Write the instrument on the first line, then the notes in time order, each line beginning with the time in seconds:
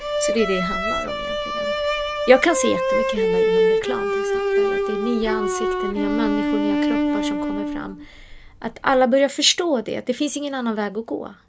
violin
0.00 D5
0.38 E5
1.07 D5
2.47 C5
3.15 A4
3.83 G4
5.25 F#4
5.94 D4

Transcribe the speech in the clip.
så det är det det handlar om egentligen. Jag kan se jättemycket hända inom reklam till exempel. Att det är nya ansikten, nya människor, nya kroppar som kommer fram. Att alla börjar förstå det, att det finns ingen annan väg att gå.